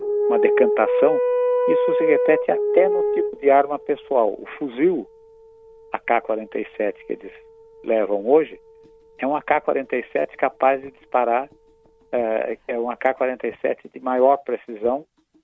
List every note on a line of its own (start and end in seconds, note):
0.00 0.81 G#4
0.81 2.48 B4
2.49 3.32 G#4
3.32 12.49 A4